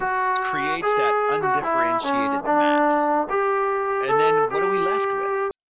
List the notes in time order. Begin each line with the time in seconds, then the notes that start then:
0.00 F#4
0.82 G#4
1.42 F#4
1.63 E4
2.03 C#4
2.45 D4
3.29 G4
4.07 A4
4.50 G4